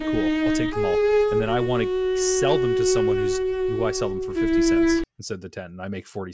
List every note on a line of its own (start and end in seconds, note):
0.00 0.72 D#4
0.72 1.44 G#4
1.46 4.35 F#4
4.35 5.04 E4